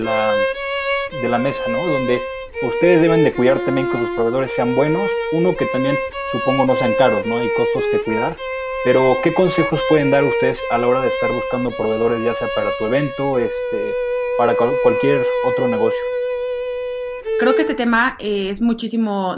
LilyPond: \new Staff \with { instrumentName = "violin" } { \time 4/4 \tempo 4 = 108 c''4 cis''4 c''2~ | c''8 ais'4 a'8 f'2 | ais'2 c''4 cis''4 | c''4 ais'4 gis'8 ais'8 c''4~ |
c''4 cis''8 c''8 ais'4 c''4~ | c''4 cis''2. | b'1~ | b'2. a'4 | }